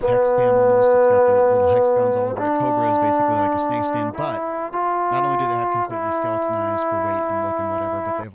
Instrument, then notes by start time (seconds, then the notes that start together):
trombone
0.01 B3
2.37 D4
4.13 E4
4.72 F4
5.89 E4